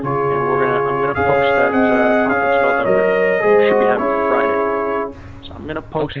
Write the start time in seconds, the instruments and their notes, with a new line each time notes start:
0.00 tuba C#3, trombone F4, horn G#4, trumpet C#5
1.14 tuba C#4, trombone G#4, horn C#5, trumpet F5
1.72 tuba C4, horn D#5, trumpet F#5
2.27 tuba C#4, horn C#5, trumpet F5
2.84 tuba F#3, trombone A#4, trumpet D#5
3.39 tuba G#3, trombone G#4, horn C5
3.68 trombone F#4
3.96 tuba C#4, trombone E4, horn G#4, trumpet C#5